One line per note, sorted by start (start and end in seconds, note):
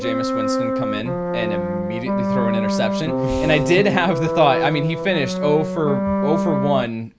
0.00 1.02 C4
1.04 2.04 F3
2.04 3.03 G3
3.03 4.04 C3
4.04 5.06 E3
5.11 5.83 F#3
5.83 6.85 G3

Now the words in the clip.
Jameis Winston come in and immediately throw an interception. and I did have the thought, I mean, he finished 0 for 0 for 1